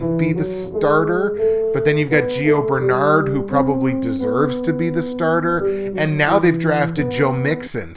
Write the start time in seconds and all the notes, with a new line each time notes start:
0.00 E3
0.35 F#3
0.73 G#3
1.37 A3
2.10 B3
2.44 A3
2.80 G3
3.49 C4
4.19 B3
5.59 G3
5.92 F#3
6.26 E3
6.97 B3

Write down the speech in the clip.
be the starter. But then you've got Gio Bernard, who probably deserves to be the starter. And now they've drafted Joe Mixon.